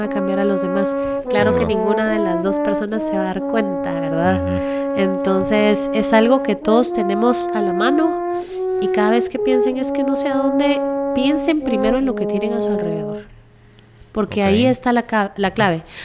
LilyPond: \new Staff \with { instrumentName = "horn" } { \time 4/4 \tempo 4 = 145 cis'2. b4 | a4 e'4 d'4 dis'4 | cis'1~ | cis'1 |
dis'8 f'2.~ f'8~ | f'8 fis'2 gis'4 cis'8~ | cis'1 | c'4 gis2. | }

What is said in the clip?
a cambiar a los demás. Claro que ninguna de las dos personas se va a dar cuenta, ¿verdad? Entonces, es algo que todos tenemos a la mano y cada vez que piensen es que no sé a dónde, piensen primero en lo que tienen a su alrededor. Porque ahí está la, la clave.